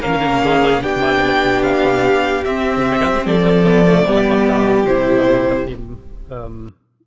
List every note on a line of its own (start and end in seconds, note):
0.00 0.81 A#3
0.00 0.82 C#4
0.00 0.41 A#4
0.00 0.82 F5
0.43 0.82 G#4
0.81 2.43 B3
0.81 2.44 D4
0.81 3.26 G4
0.81 1.62 G5
1.62 2.43 F5
2.44 3.25 C4
2.44 3.65 C4
2.44 3.26 E5
3.25 4.05 F3
3.25 4.06 A4
3.25 4.86 D5
3.65 3.85 B3
3.87 4.06 A3
4.05 4.86 G3
4.05 4.87 B3
4.05 5.68 G4
4.86 5.69 C3
4.86 5.68 E4
4.86 5.67 C5